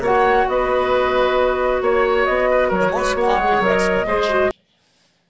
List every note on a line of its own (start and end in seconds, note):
0.00 0.45 A#3
0.00 3.39 F#4
0.00 0.47 C#5
0.00 0.48 F#5
0.48 1.81 B3
0.48 1.82 B4
0.48 1.82 D#5
1.81 2.26 A#3
1.81 2.49 C#5
1.81 2.25 C#5
2.25 2.70 B3
2.25 2.70 D#5
2.50 2.68 B4
2.68 2.93 F#3
2.68 2.90 A#4
2.68 3.18 C#5
2.93 3.14 G#3
2.93 3.16 B4
3.14 3.37 A#3
3.14 4.05 C#5
3.14 3.63 F#5
3.37 3.60 G#3
3.37 3.61 G#4
3.60 4.04 F#3
3.60 4.06 A#4
3.60 4.51 D#5
4.06 4.50 G#3
4.06 4.29 G#4
4.06 4.51 C5
4.29 4.51 F#4